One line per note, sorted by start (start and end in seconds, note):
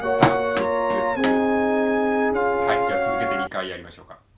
0.00 1.15 A#3
0.00 0.58 F#4
0.00 1.16 C#5
0.00 0.59 F#5
0.58 1.16 F4
0.58 1.16 A#5
1.15 2.31 C4
1.15 2.88 G#4
1.15 2.31 G#5
1.22 2.35 D#4
2.31 3.47 C#4
2.31 2.92 F4
2.31 3.47 F5
2.88 3.47 F#4
2.88 3.46 C#5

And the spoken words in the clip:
たつつつ はいじゃあ続けて2回やりましょうか